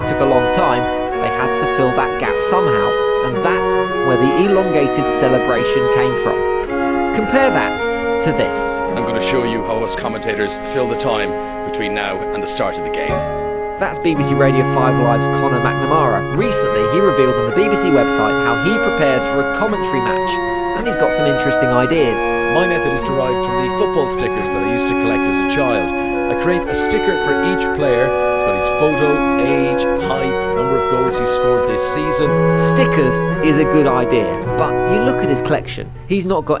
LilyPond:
<<
  \new Staff \with { instrumentName = "oboe" } { \time 4/4 \tempo 4 = 54 b'4 cis''4 dis''4 cis''4 | dis''2 f''2 | dis''1~ | dis''8. cis''2 dis''4 f''16~ |
f''4.~ f''16 ais''4 fis''4 gis''16~ | gis''8. ais''4 gis''2~ gis''16 | fis''4 gis''2 fis''8 e''8 | dis''8 cis''2~ cis''8 b'4 | }
  \new Staff \with { instrumentName = "flute" } { \time 4/4 fis'2 b'4 ais'8 gis'8 | fis'4 b'8 ais'8 gis'4 ais'4~ | ais'4 gis'2.~ | gis'2~ gis'8. c''4 cis''16~ |
cis''2~ cis''8. dis''4 cis''16~ | cis''2.~ cis''8 b'8 | a'4 d''4 cis''8 b'8 ais'4 | b'2 ais'4 fis'4 | }
  \new Staff \with { instrumentName = "horn" } { \time 4/4 dis'4 fis'4 gis'4 fis'8 f'8 | dis'4 gis'8 fis'8 f'8 dis'8 cis'4~ | cis'4 c'2.~ | c'8. f'2 gis'4~ gis'16~ |
gis'8. cis'4 fis'8 f'8 dis'4 f'16~ | f'8. fis'2~ fis'16 f'4 | fis'2 f'4 fis'4~ | fis'4 gis'4 fis'8 e'8 dis'4 | }
  \new Staff \with { instrumentName = "double bass" } { \time 4/4 b4 ais4 gis4 fis4 | b8 ais8 gis4 cis'8 c'8 ais8 gis8 | fis4 gis2.~ | gis8. cis2 gis4 cis'16~ |
cis'8. ais8 gis8 fis4 b4 ais16~ | ais8. fis4~ fis16 cis'2 | d'8 cis'8 b4 cis'4 fis4 | b4 e4 fis4 b,4 | }
>>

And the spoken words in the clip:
took a long time, they had to fill that gap somehow. And that's where the elongated celebration came from. Compare that to this. I'm going to show you how us commentators fill the time between now and the start of the game. That's BBC Radio 5 Live's Conor McNamara. Recently, he revealed on the BBC website how he prepares for a commentary match, and he's got some interesting ideas. My method is derived from the football stickers that I used to collect as a child. I create a sticker for each player. It's got his photo, age, height, number of goals he scored this season. Stickers is a good idea, but you look at his collection. He's not got